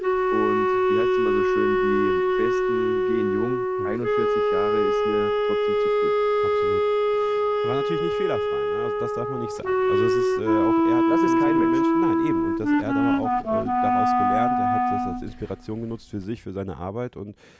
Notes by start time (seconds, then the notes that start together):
0.00 F#4
4.01 G#4
9.63 F#4
10.42 E4
12.61 D4
12.84 C#4
13.20 B3
13.43 A3
13.64 B3